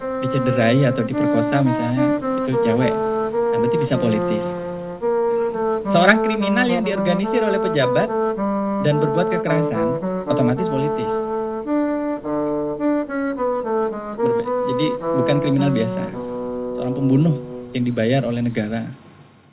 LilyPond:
\new Staff \with { instrumentName = "bassoon" } { \time 4/4 \tempo 4 = 108 c'2 d'4 dis'8 d'8 | c'8 ais8 a4 ais4 f4~ | f4 ais4 a8 g8 a8 g8 | f16 fis16 g8 a4 b8 a8 g4 |
a4 d8 e8 fis8 d8 a4~ | a4 d'4 d4 d'8 cis'8 | b8 a8 gis8 ais8 b4 e4 | fis4 b,2. | }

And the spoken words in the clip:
dicederai atau diperkosa misalnya itu cewek. Nah, berarti bisa politis. Seorang kriminal yang diorganisir oleh pejabat dan berbuat kekerasan otomatis politis. Berbe Jadi bukan kriminal biasa. Seorang pembunuh yang dibayar oleh negara.